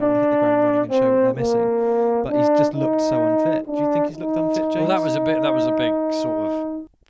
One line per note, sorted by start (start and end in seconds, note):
0.00 0.88 D4
0.88 1.34 C4
1.36 2.28 A#3
2.28 2.72 D4
2.72 3.64 D#4
3.66 4.12 D4
4.13 6.87 D#4